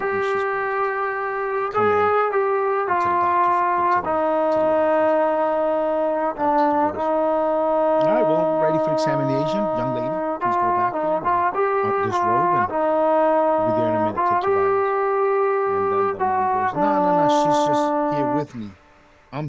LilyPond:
\new Staff \with { instrumentName = "trombone" } { \time 4/4 \tempo 4 = 104 g'2. gis'4 | g'4 f'2 dis'4~ | dis'2. d'4 | dis'1~ |
dis'2 f'4 dis'8 f'8 | g'4 f'4 dis'2~ | dis'8 f'8 g'2. | fis'4 d'2. | }